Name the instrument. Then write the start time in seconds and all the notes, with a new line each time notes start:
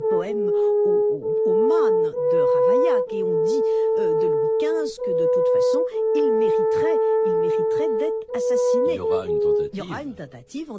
horn
0.00 A4
0.24 G#4
1.21 A4
2.12 B4
3.07 A4
4.97 B4
5.91 A4
8.28 B4
9.00 A4
9.24 G#4